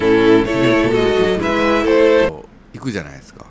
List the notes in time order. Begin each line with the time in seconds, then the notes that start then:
0.00 A2 C#4 E4 A4
0.45 A3 E4 A4 C#5
0.90 G#3 F#4 D#5
1.18 F#3
1.37 G#3 E4 B4 E5
1.83 A3 A4 C5